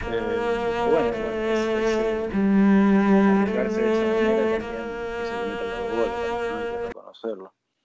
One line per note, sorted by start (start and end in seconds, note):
0.01 1.13 A#3
1.13 2.28 A3
2.32 3.46 G3
3.46 4.60 A3
4.60 6.91 A#3